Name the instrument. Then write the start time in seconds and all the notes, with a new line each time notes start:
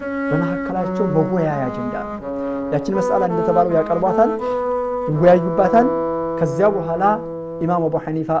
bassoon
0.00 C#4
0.75 F#3
1.49 G#3
2.20 C#3
2.92 B3
3.28 A3
3.68 G#3
4.03 A3
4.38 B3
5.13 E3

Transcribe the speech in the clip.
በመካከላቸው መወያያ አጀንዳ ነው። ያችን መስአላ እንደተባለው ያቀርቧታል ይወያዩባታል። ከዚያ በኋላ ኢማም አቡ ሐኒፋ